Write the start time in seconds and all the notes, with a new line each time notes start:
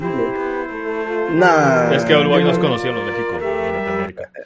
0.00 C4 E4 G4 C5
0.36 B3
0.69 A3 A4
1.05 F4
1.34 E3 G4 A#4
2.05 F3 F4 A4
2.71 A#3 A#4 D5
3.40 A3 G4 E5
3.76 G3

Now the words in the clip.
gringo. Nah, es que Old Boy no es no- conocido en los México, güey, ni en Latinoamérica.